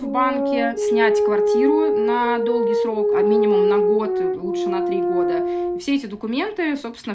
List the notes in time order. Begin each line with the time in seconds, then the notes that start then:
0.00 C#4
0.73 G#4
2.21 A#4
2.91 G#4
4.01 F#4
4.38 F4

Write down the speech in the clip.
в банке, снять квартиру на долгий срок, а минимум на год, лучше на три года. И все эти документы, собственно,